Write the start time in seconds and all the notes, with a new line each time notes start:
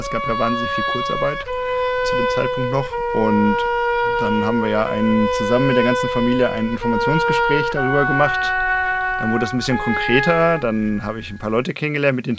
0.00 C#5
1.46 B4
2.90 A#4
4.84 B4
6.80 A#4
7.75 F#4
9.70 G#4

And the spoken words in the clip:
Es gab ja wahnsinnig viel Kurzarbeit zu dem Zeitpunkt noch. Und dann haben wir ja ein, zusammen mit der ganzen Familie ein Informationsgespräch darüber gemacht. Dann wurde das ein bisschen konkreter, dann habe ich ein paar Leute kennengelernt, mit denen